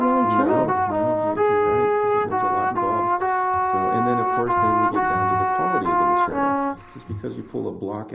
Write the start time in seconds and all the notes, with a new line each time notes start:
0.00 F4
0.47 D#4
0.68 F#4
0.90 D#4
1.36 G#4
2.30 F#4
2.75 F4
3.20 F#4
4.47 F4
4.94 F#4
5.84 F4
6.31 C#4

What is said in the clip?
really true. No, no, you- you're right. There's a, there's a lot involved. So, and then of course, then we get down to the quality of the material. Just because you pull a block